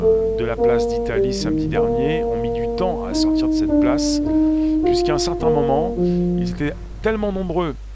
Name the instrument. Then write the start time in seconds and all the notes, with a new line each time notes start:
tuba
0.00 A3
0.57 A#3
1.13 G3
1.40 D#3
1.73 A#3
3.11 D#4
3.68 D4
4.25 D#4
4.83 F4
5.40 A#3
5.95 F3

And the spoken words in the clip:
de la place d'Italie samedi dernier ont mis du temps à sortir de cette place, puisqu'à un certain moment, ils étaient tellement nombreux